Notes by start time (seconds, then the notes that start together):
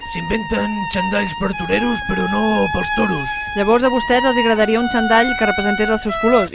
0.00 A#5
1.52 G#5
3.83 A#5
4.55 F#5
6.08 E5